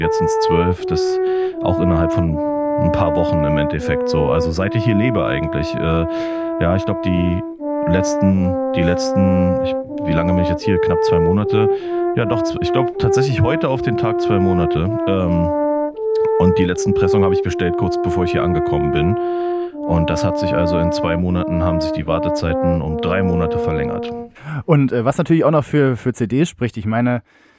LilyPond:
\new Staff \with { instrumentName = "horn" } { \time 4/4 \tempo 4 = 79 a'4 fis'4 e'4 d'4~ | d'4 b4 e'2~ | e'2 d'4 c'4~ | c'4 d'4 a'4 g'8 f'8 |
e'8 f'8 g'8 e'8 f'4. e'8 | d'4 a'4 g'4 f'4~ | f'2 d'2 | dis'4 d'8 c'8 ais2 | }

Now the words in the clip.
jetzt sind es zwölf. Das auch innerhalb von ein paar Wochen im Endeffekt so. Also seit ich hier lebe eigentlich. Äh, ja, ich glaube, die letzten, die letzten, ich, wie lange bin ich jetzt hier? Knapp zwei Monate. Ja, doch, ich glaube tatsächlich heute auf den Tag zwei Monate. Ähm, und die letzten Pressungen habe ich bestellt, kurz bevor ich hier angekommen bin. Und das hat sich also in zwei Monaten haben sich die Wartezeiten um drei Monate verlängert. Und äh, was natürlich auch noch für, für CDs spricht, ich meine,